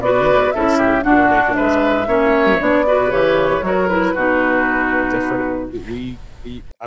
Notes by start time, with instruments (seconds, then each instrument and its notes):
0.00 bassoon B3, clarinet F#4, oboe B4, flute D5
0.50 bassoon C#4, clarinet E4, oboe A4, flute E5
0.78 oboe G4
1.02 clarinet D4, bassoon D4, oboe F#4, flute F#5
1.56 bassoon G#3, oboe B4, flute E5
2.07 bassoon A#3, clarinet C#4, oboe C#5
2.59 bassoon B3, clarinet D4, flute D5
2.86 clarinet F#4, oboe B4
3.10 bassoon E3, clarinet G4, flute C#5
3.61 bassoon F#3, clarinet F#4, oboe A#4
3.88 clarinet E4, flute B4
4.14 bassoon B2, clarinet D#4, oboe F#4